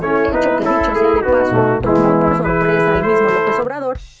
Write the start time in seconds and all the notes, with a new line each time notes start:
0.00 A3 C#4 E4 C#5
0.31 B3 D#4 B4
0.61 C#4 E4 A4
0.93 A3 G#4
1.21 B3 D#4 F#4
1.50 B2 A3
1.80 E3 G#3 B3 E4
2.43 E4 G#4 B4
3.02 A3 A4 C5